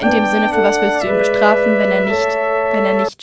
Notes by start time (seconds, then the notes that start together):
0.00 B3 D4 D5 G5
0.52 A3 F#5
1.01 G#3 B4 E5
2.08 A3 A4 C#5